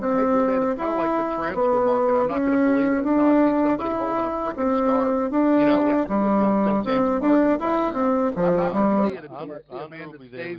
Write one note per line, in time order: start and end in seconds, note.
0.00 0.76 C4
0.76 1.52 E4
1.54 2.29 B3
2.29 3.03 C#4
3.03 3.78 D4
3.78 4.54 E4
4.56 5.30 C4
5.30 6.06 D4
6.08 6.84 G3
6.84 7.21 C4
7.21 7.59 D4
7.59 7.93 E4
7.93 8.31 C4
8.35 8.72 F3
8.72 9.10 G3